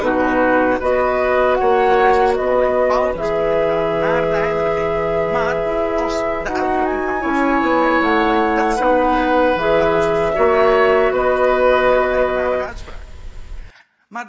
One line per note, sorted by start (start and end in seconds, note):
0.00 0.78 B2
0.00 0.78 D#4
0.00 0.79 F#4
0.00 0.78 B4
0.79 1.59 B3
0.79 3.14 F#4
0.79 1.57 B4
0.79 1.54 D#5
1.54 2.37 C#5
1.54 2.32 F#5
1.61 2.39 A#3
2.35 3.14 B3
2.35 7.20 B4
2.35 3.13 D#5
3.14 5.65 E3
3.14 6.47 G#4
3.14 6.46 E5
5.65 6.43 E4
6.46 7.24 D#4
6.46 7.20 F#4
6.46 6.85 F#5
6.85 8.01 G#5
7.20 7.61 C#4
7.20 8.76 E4
7.20 8.76 C#5
7.61 8.00 B3
8.01 8.79 A3
8.01 9.58 F#5
8.76 9.55 B3
8.76 9.56 D#4
8.76 10.31 B4
9.55 10.33 E3
9.55 10.34 G#4
9.55 11.14 E5
10.34 11.11 A#3
10.34 12.68 F#4
10.34 11.12 C#5
11.11 12.66 B3
11.11 12.68 B4
11.11 12.70 D#5